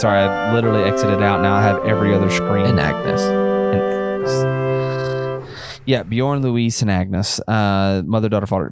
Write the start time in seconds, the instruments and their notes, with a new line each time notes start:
0.00 double bass B3, trombone D4, clarinet D5 F5
0.61 double bass C4, trombone C4, clarinet G4 E5
1.19 clarinet F5
1.79 double bass F3, clarinet A4 D5
2.43 trombone B3
2.74 trombone A3
3.02 double bass G3, trombone B3, clarinet G4
4.21 double bass C3, trombone E4, clarinet C5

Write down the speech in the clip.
Sorry, I literally exited out. Now I have every other screen. and Agnes. And Agnes. Yeah, Bjorn, Louise, and Agnes, uh, mother, daughter, father.